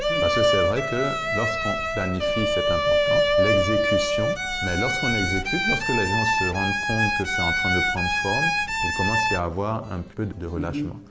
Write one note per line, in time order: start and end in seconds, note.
0.00 0.72 D5
0.76 2.19 E5
2.19 4.36 D5
4.36 5.44 F#5
5.44 5.80 G5
5.80 6.53 A5
6.54 7.24 G#5
7.24 7.96 F#5
7.96 8.67 G#5
8.67 9.39 A5